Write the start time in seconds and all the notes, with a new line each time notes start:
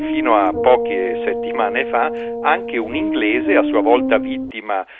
0.00 D#4
0.53 A#3
2.91 D#4
3.44 D4
3.95 C4